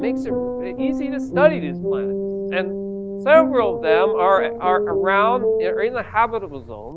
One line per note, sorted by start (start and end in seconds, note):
0.00 0.26 C4
0.28 0.77 B3
0.77 1.28 C4
1.32 1.81 F3
1.81 3.33 G3
3.33 3.59 C4
3.60 3.84 A#3
3.84 4.35 A3
4.36 4.61 A#3
4.63 4.89 G#3
4.89 5.40 G3
5.40 5.91 A3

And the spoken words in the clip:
makes it easy to study these planets. And several of them are, are around, are in the habitable zone,